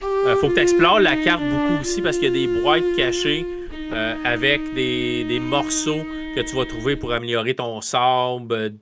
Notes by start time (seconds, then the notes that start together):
0.01 G4
0.46 F4
0.93 D#4
1.37 D4
1.83 F4
3.71 D#4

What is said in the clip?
Euh, faut que tu explores la carte beaucoup aussi parce qu'il y a des boîtes cachées euh, avec des, des, morceaux que tu vas trouver pour améliorer ton sable.